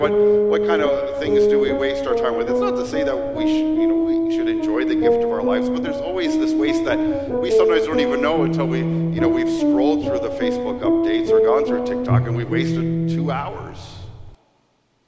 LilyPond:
\new Staff \with { instrumentName = "tuba" } { \time 4/4 \tempo 4 = 144 gis2 cis'4 gis4 | cis'4 ais4 b4 cis'4 | dis'4 e'2 dis'4 | ais4 b4 cis'4 dis'4 |
e'8 dis'8 cis'8 b8 a4 b4 | e2 e'4 d'4 | cis'4 b4 e'4 a4 | b4 b,4 e2 | }